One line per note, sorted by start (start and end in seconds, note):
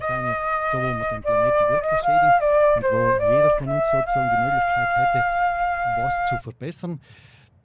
0.00 1.20 D#5
1.24 1.81 D5
1.81 2.01 D#5
2.02 2.40 F5
2.40 2.80 D5
2.82 3.19 C5
3.19 3.59 D5
3.66 4.05 E5
4.05 6.41 F5